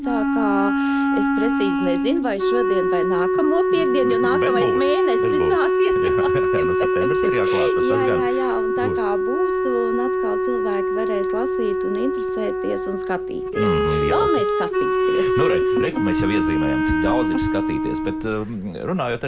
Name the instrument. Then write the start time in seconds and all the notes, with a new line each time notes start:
clarinet
0.00 C#4
2.36 F#4
13.53 G#4
14.70 F#4
15.91 D#4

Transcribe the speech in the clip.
tā kā es precīzi nezinu, vai šodien vai nākamo piekdienu, jo nākamais būs, mēnesis sācies jau. Jā, no septembris ir jāklāt. Jā, jā, jā, un tā būs. kā būs, un atkal cilvēki varēs lasīt un interesēties un skatīties. Mm, Galvenais skatīties. Nu, re, re, mēs jau iezīmējām, cik daudz ir skatīties, bet runājot